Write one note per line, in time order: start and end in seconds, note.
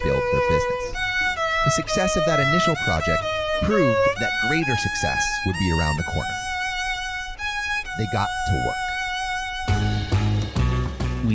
0.00 0.92 B4
0.94 1.36 F#5
1.36 1.82 E5
1.87 2.29 D#5
2.29 2.75 E5
2.75 2.98 F#5
3.00 3.21 E5
3.21 3.67 D#5
3.70 4.15 C#5
4.15 4.61 F#5
4.61 5.53 G#5
5.53 5.97 A#5
5.97 7.36 F#5
7.38 7.84 G#5
7.84 10.15 F#5